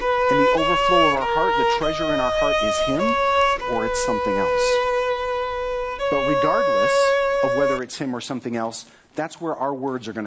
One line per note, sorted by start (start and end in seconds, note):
0.00 0.57 B4
0.57 1.17 C#5
1.21 1.81 A#4
1.82 2.98 D#5
2.98 3.58 C#5
3.60 5.99 B4
5.99 7.79 C#5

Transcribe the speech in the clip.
and the overflow of our heart, the treasure in our heart is Him, or it's something else. But regardless of whether it's him or something else, that's where our words are going